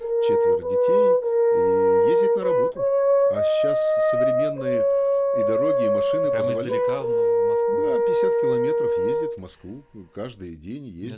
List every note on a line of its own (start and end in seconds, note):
0.00 0.61 A#4
0.61 1.22 B4
1.22 2.41 A#4
2.41 2.72 B4
2.75 3.34 C#5
3.34 4.55 D#5
4.56 6.67 C#5
6.67 6.98 B4
7.00 9.42 A#4